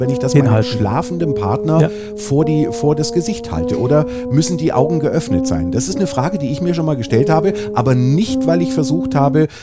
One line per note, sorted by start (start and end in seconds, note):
0.00 1.18 B3
1.18 2.35 G#3
2.40 3.54 A#3
3.54 4.72 B3
4.72 5.27 A#3
5.27 5.86 C4
5.92 7.08 C#4
7.08 8.26 G#3
8.26 9.42 C4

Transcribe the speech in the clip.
wenn ich das meinem Hinhalten. schlafenden Partner Ja. vor, die, vor das Gesicht halte? Oder müssen die Augen geöffnet sein? Das ist eine Frage, die ich mir schon mal gestellt habe, aber nicht, weil ich versucht habe,